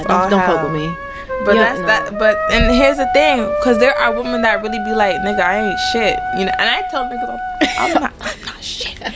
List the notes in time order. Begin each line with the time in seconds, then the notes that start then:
0.01 C#5
1.28 C5
1.67 C#5
2.12 D#5
2.53 E5
2.95 F#5
3.36 D5
4.21 E5
4.62 F#5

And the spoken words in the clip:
It's Don't, don't fuck with me. But Yeah, that's no. that. But and here's the thing, because there are women that really be like, "Nigga, I ain't shit," you know. And I tell niggas, all- "I'm not, I'm not shit.